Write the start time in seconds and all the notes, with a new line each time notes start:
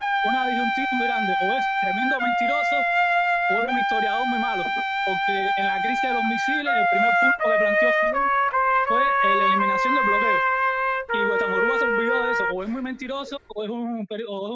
0.00 G5
2.19 F5
3.68 G5
6.64 F5
7.39 D#5
8.13 C#5
8.52 C5
8.85 C#5
9.59 C5
11.09 A#4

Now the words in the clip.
una disyuntiva muy grande, o es tremendo mentiroso o es un historiador muy malo, porque en la crisis de los misiles el primer punto que planteó Fidel fue la eliminación del bloqueo. Y Morúa se olvidó de eso, o es muy mentiroso o es un, o es